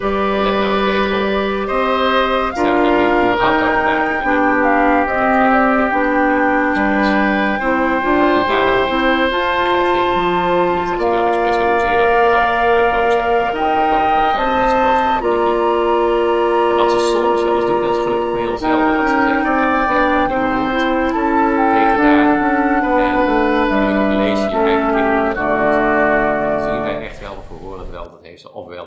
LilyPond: <<
  \new Staff \with { instrumentName = "flute" } { \time 4/4 \tempo 4 = 71 d''2 dis''4 f''4 | g''4. f''8 dis''8 d''8 g''4~ | g''2. a''4~ | a''4 f''2. |
g''4 a''4 ais''2~ | ais''2 g''2~ | g''4 a''8 g''8 fis''2 | e''2 d''2 | }
  \new Staff \with { instrumentName = "oboe" } { \time 4/4 b'2 c''4 ais'4~ | ais'4 g'2. | b'4 c''2.~ | c''4 d''2. |
dis''2 d''2~ | d''2 ais'4 d''4 | c''4 a'2 b'4~ | b'4 a'8 g'8 fis'2 | }
  \new Staff \with { instrumentName = "clarinet" } { \time 4/4 g'2. f'4 | dis'4 d'4 c'4 d'4~ | d'4 e'8 f'8 g'8 e'8 f'4~ | f'2 ais'2~ |
ais'4 c''4 f'2~ | f'2 dis'4. d'8 | dis'8 e'4. d'2~ | d'4 cis'4 a2 | }
  \new Staff \with { instrumentName = "bassoon" } { \time 4/4 g2 c'4 d'4 | dis'4 b4 c'4 b4 | g4 c'8 d'8 e'8 c'8 f'4 | f4 ais2. |
dis'4 c'4 ais2~ | ais2 dis'8 cis'8 c'8 b8 | c'4 cis'4 d'8 cis'8 b8 a8 | g4 a4 d2 | }
>>